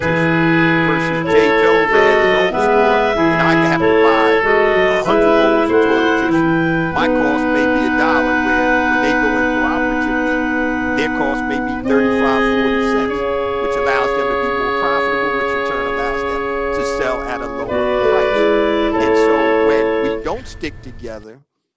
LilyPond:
<<
  \new Staff \with { instrumentName = "clarinet" } { \time 4/4 \tempo 4 = 95 b'2 cis''4 dis''4 | e''2 cis''4 dis''4 | e''4 fis''4 g''4 fis''4~ | fis''1~ |
fis''2~ fis''8. gis''4~ gis''16~ | gis''8. f''2.~ f''16~ | f''1 | d''2 cis''2 | }
  \new Staff \with { instrumentName = "oboe" } { \time 4/4 gis'2 a'2 | b'4 gis'4 a'2 | b'4 c''4 b'2~ | b'1~ |
b'2~ b'8. dis''4~ dis''16~ | dis''8. cis''2.~ cis''16~ | cis''1 | b'2 a'2 | }
  \new Staff \with { instrumentName = "clarinet" } { \time 4/4 e'2. fis'4 | b4 e'2 fis'4 | e'2. dis'4~ | dis'1~ |
dis'2~ dis'8. gis'4~ gis'16~ | gis'1~ | gis'1 | fis'4 e'2. | }
  \new Staff \with { instrumentName = "tuba" } { \time 4/4 e2 a4 gis8 fis8 | gis4 e4 a4 gis8 fis8 | gis4 a4 e4 b4~ | b1~ |
b2~ b8. c'4~ c'16~ | c'8. cis'2.~ cis'16~ | cis'1 | b8 a8 gis4 a2 | }
>>